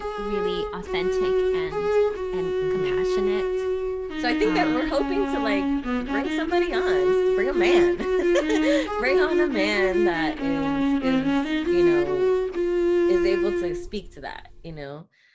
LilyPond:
\new Staff \with { instrumentName = "viola" } { \time 4/4 \tempo 4 = 139 gis'2 fis'2 | gis'4 fis'2.~ | fis'4. dis'2 cis'8~ | cis'4. b8 cis'8 dis'8 f'8 fis'8~ |
fis'4. f'4 fis'8 f'8 dis'8~ | dis'8 gis'8 fis'8 f'8 dis'8 fis'8 f'8 dis'8 | cis'4. c'8 cis'8 dis'8 f'4 | fis'4 f'2. | }